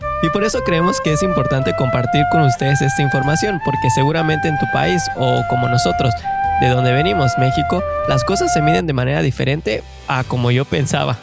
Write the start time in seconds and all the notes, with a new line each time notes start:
0.01 D5
0.53 C5
1.04 D5
1.56 E5
2.05 F5
2.59 G5
3.59 A5
4.15 G5
5.15 F5
6.23 G5
6.73 F5
7.77 D5
8.29 F5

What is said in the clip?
Y por eso creemos que es importante compartir con ustedes esta información, porque seguramente en tu país o como nosotros, de donde venimos, México, las cosas se miden de manera diferente a como yo pensaba.